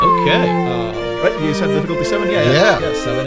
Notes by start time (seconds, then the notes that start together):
0.00 F3 F4 A4 C5
0.93 A#3 A#4 D5
1.19 A3
1.37 G3 G4 D#5
1.85 A3 F4 C5
2.32 A#3 D5
2.54 A#4
2.79 C4 D#4 A4 D#5
3.03 G4